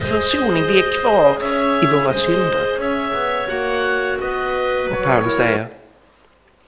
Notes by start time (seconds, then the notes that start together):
0.00 G#3 G#4 C5 D#5
1.39 C#4 C#5 E5
2.09 G#3 C5 D#5
2.77 C#4 C#5 E5
3.13 B3
3.47 A#3 F#4 F#5
4.20 B3 B4 D#5
4.87 F#3 C#5
5.20 E4 A#4